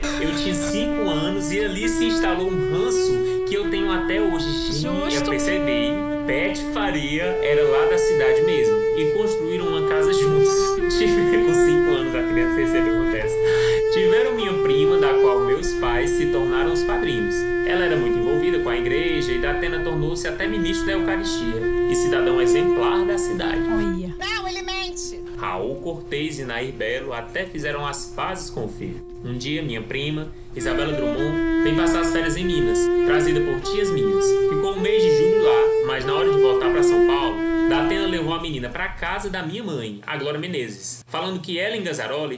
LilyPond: \new Staff \with { instrumentName = "viola" } { \time 4/4 \tempo 4 = 50 d'4. e'8 fis'4 e'4 | d'2 a'2 | g'4 f'4 e'4 a'4 | g'4 f'2.~ |
f'4 e'4 f'4. e'8 | f'1~ | f'4. e'16 d'16 e'4 f'4 | g'4 a'4 g'8 f'8 e'4 | }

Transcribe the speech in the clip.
Eu tinha 5 anos e ali se instalou um ranço que eu tenho até hoje. Gente, eu percebi. Beth Faria era lá da cidade mesmo e construíram uma casa juntos. Tive com 5 anos a criança recebeu uma dessa. Tiveram minha prima, da qual meus pais se tornaram os padrinhos. Ela era muito envolvida com a igreja e Datena tornou-se até ministro da Eucaristia e cidadão exemplar da cidade. Olha. Não, ele mente! Raul Cortez e Nair Belo até fizeram as pazes com o filho. Um dia, minha prima, Isabela Drummond, vem passar as férias em Minas, trazida por tias minhas. Ficou o mês de julho lá, mas na hora de voltar para São Paulo, Datena levou a menina para casa da minha mãe, a Glória Menezes, falando que Ellen Gazzaroli